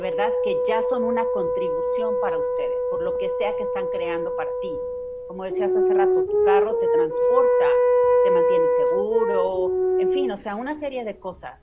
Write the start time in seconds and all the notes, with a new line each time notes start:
0.00 B4
5.49 F#4
6.27 G#4
6.69 A#4
7.09 B4
9.10 A#4
9.54 F#4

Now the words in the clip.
verdad que ya son una contribución para ustedes, por lo que sea que están creando para ti? Como decías hace rato, tu carro te transporta, te mantiene seguro, en fin, o sea, una serie de cosas,